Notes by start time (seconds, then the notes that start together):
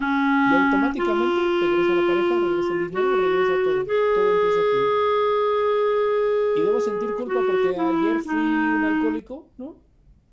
0.00 C#4
0.96 F4
2.92 F#4
3.85 G#4
7.25 F#4
7.74 E4
8.25 D#4